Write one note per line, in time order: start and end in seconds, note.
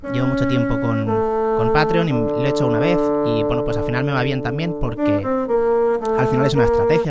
0.02 1.06 C#4
1.06 2.08 A3
2.08 4.95 D3
4.95 5.22 D4
5.22 5.47 C4
5.47 5.99 A#3
6.00 6.52 A3
6.53 7.05 A#3